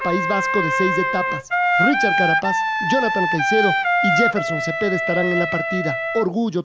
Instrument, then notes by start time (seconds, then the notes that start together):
trumpet
0.00 C5
1.50 F5
1.92 G5
2.43 A5
3.38 G5
3.84 F5
4.35 E5